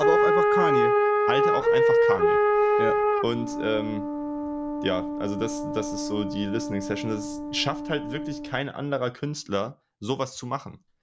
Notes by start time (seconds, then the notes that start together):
0.00 G#4
1.62 A#4
2.18 G#4
3.24 D4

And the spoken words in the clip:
Aber auch einfach Kanye. Alter, auch einfach Kanye. Ja. Und ähm, ja, also das, das ist so die Listening Session. Das schafft halt wirklich kein anderer Künstler, sowas zu machen.